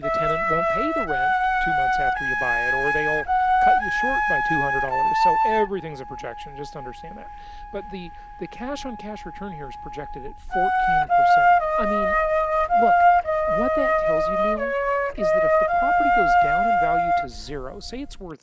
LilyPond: \new Staff \with { instrumentName = "flute" } { \time 4/4 \tempo 4 = 111 e''2 fis''2 | gis''2 fis''4 gis''4~ | gis''4 a''4. gis''4.~ | gis''1~ |
gis''2.~ gis''8 fis''8~ | fis''8 f''4 dis''2 f''8~ | f''8 dis''2~ dis''8 cis''4 | dis''4 f''2. | }